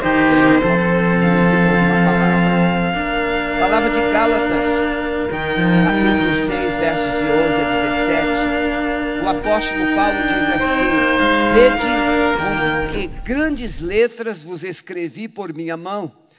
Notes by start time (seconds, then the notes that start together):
0.00 D#3 D#4 G4 C5
0.61 F3 C4 A4
1.20 F5
2.93 A#3 D4 A#4
5.30 D#3 D#4 G5
5.57 F3
5.89 G3
6.18 D#3
6.47 A#3 D4 F5
9.42 D#4 G5
10.00 D4
10.59 C4 C5
10.90 A#3
11.18 G#3 F5
11.76 A#3 D4 A#4
12.33 D#3 A#3 G5